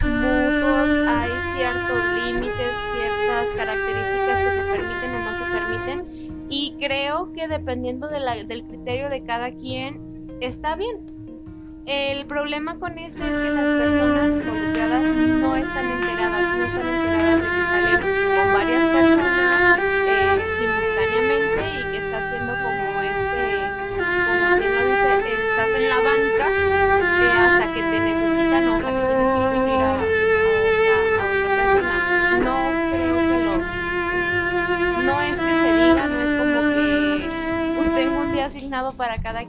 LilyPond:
\new Staff \with { instrumentName = "cello" } { \time 4/4 \tempo 4 = 50 d'4 f'4 gis'4 g'4 | f'4 dis'2.~ | dis'2. d'4 | dis'4 f'4 e'8 f'8 g'8 e'8 |
f'8 g'8 a'4 g'2 | f'8 g'8 a'4 g'8 f'8 e'4 | c'4 a'4 g'8 f'8 e'4 | f'4. e'8 d'4 e'4 | }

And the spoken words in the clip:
mutuos, hay ciertos límites, ciertas características que se permiten o no se permiten y creo que dependiendo del criterio de cada quien está bien. El problema con este es que las personas involucradas no están enteradas, no están enteradas de que salen con varias personas eh, simultáneamente y que está haciendo como este como bien lo dice, estás en la banca eh, hasta que te necesitan o hasta que tienes que cubrir a, otra, a otra persona. No creo que lo... No es que se diga, no es como que tengo un día asignado para cada